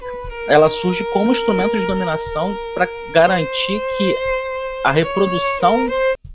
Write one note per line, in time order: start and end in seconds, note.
0.00 0.29 B4
0.29 3.23 A#4
3.23 4.99 C5
5.02 5.60 C#5
5.60 5.88 A#4
5.88 6.15 C5